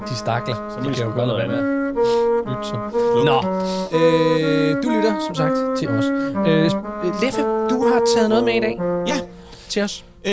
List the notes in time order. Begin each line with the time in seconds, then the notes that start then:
0.00 G#3
1.44 C#4
1.94 A#3
2.44 G#3
2.92 A#3
3.40 F#3
3.90 B3
4.39 C#4
4.84 D#4
5.35 C4
5.82 C#4
6.33 G3
6.82 G#3
7.31 A3
7.79 A#3
8.27 A#2
8.77 F3